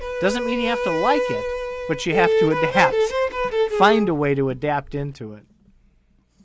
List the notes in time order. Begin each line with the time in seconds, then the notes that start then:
0.00 B4
2.10 A4
2.50 B4
2.71 C5
2.91 A4
3.09 C5
3.31 B4
3.51 A4
3.70 G#4